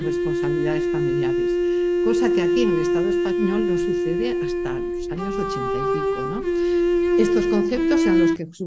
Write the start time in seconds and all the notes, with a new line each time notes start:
0.00 F4
5.17 G4
6.42 F4
7.76 E4